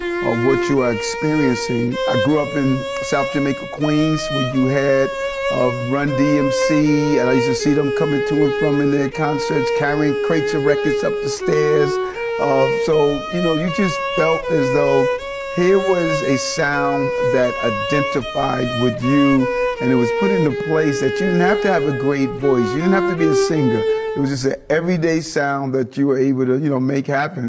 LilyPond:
\new Staff \with { instrumentName = "violin" } { \time 4/4 \tempo 4 = 79 f'4 ais'4. c''8 cis''4~ | cis''4 dis''4 cis''2 | c''4 ais'4 gis'2 | ais'4 gis'2 fis'4 |
ais'4 dis''4 cis''4 b'4 | cis''2 b'4 cis''4 | dis''4 cis''8 b'8 ais'4 gis'4~ | gis'4. fis'8 f'8 g'8 a'4 | }